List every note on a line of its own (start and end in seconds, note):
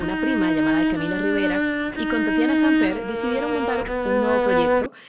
0.00 0.95 D#4
0.95 1.92 D4
1.95 2.89 D#4
2.89 3.85 A#3
3.87 4.83 B3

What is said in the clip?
una prima llamada Camila Rivera y con Tatiana Samper, decidieron montar un nuevo proyecto